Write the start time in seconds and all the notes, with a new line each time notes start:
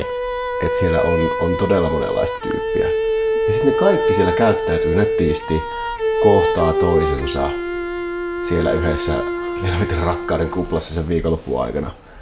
0.00 B4
2.39 A4
5.39 A#4
5.98 A4
6.58 G4
7.19 F4